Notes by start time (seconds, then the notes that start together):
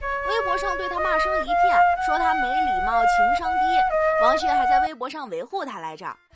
0.01 C#5
0.95 D#5
1.47 F5
1.95 F#5
2.90 F5
3.42 F#5
3.90 D#5
4.39 F#5